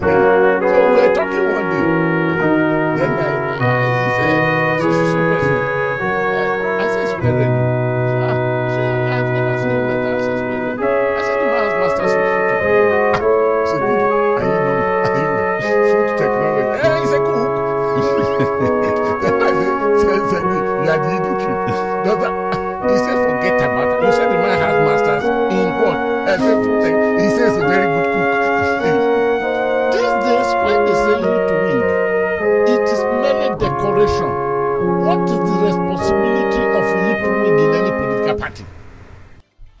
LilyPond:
<<
  \new Staff \with { instrumentName = "trumpet" } { \time 4/4 \tempo 4 = 50 fis'8 gis'8 ais'2 dis''4 | cis''2 b'2~ | b'4 e''4 dis''4 cis''4 | dis''2 cis''2~ |
cis''2. dis''4 | f''4 fis''4 dis''4 f''4 | fis''4 f''4 dis''2 | cis''2 dis''2 | }
  \new Staff \with { instrumentName = "horn" } { \time 4/4 cis'4 fis'2 b'4~ | b'4 ais'4 fis'2~ | fis'4 cis''4. c''8 cis''4~ | cis''4 c''4 gis'2 |
fis'8 gis'8 ais'2 b'4~ | b'4 ais'4 gis'2 | ais'8 c''8 cis''4. c''16 ais'16 c''4 | gis'2 ais'4 gis'4 | }
  \new Staff \with { instrumentName = "trombone" } { \time 4/4 ais8 b8 cis'4 dis'8 e'8 fis'4 | gis'4 fis'8 e'8 dis'2~ | dis'4 gis'4 a'8 gis'16 fis'16 e'8 fis'16 gis'16 | a'4 gis'8 fis'8 e'4. dis'8 |
cis'4 fis'2. | gis'4 cis'4 dis'4 cis'4~ | cis'8 dis'8 f'4 ais'4 gis'8 fis'8 | f'4 cis'2 c'4 | }
  \new Staff \with { instrumentName = "tuba" } { \time 4/4 fis4. e8 dis8 cis8 b,8 dis8 | e8 cis8 fis4 b,2 | b4 cis'4 fis8 gis8 a8 gis8 | fis4 gis4 cis4 cis'8 b8 |
ais8 gis8 fis2 b4 | ais8 gis8 ais4 c'4 cis'4 | ais4. gis8 fis4 gis4 | cis4 f4 g4 gis4 | }
>>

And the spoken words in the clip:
so we were talking one day. Uh, then I, I he said, so, so, so person. I, I said, swear red. though." He said, ah, he said, I've never seen him like that. I said, swear red. I said, the man has masters in food technology. Ah, he said, good. Are you normal? Are you well? Food technology. Hey, eh, he's a cook. then I say, you are the illiterate. Does that? He said, forget about it. You said the man has masters in what? I said, food tech. He says he's a very good cook. These days, when they say you to wing, it is merely decoration. What is the responsibility of you to wing in any political party?